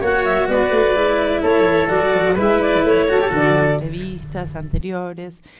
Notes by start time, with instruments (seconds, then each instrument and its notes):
0.00 tuba A#3, cello F#4, oboe C#5, clarinet F#5
0.24 clarinet E5
0.48 tuba B3, oboe B4, clarinet D5
0.70 tuba A3
0.94 tuba G#3, cello E4
1.42 tuba A3, oboe A4, clarinet C#5
1.87 tuba F#3, cello F#4, clarinet D5
2.34 tuba G#3, cello E4, oboe B4, clarinet E5
2.61 clarinet D5
2.83 tuba A3, clarinet C#5
3.08 cello F#4, oboe A4
3.20 cello G4
3.28 tuba D3, cello F#4
3.35 clarinet D5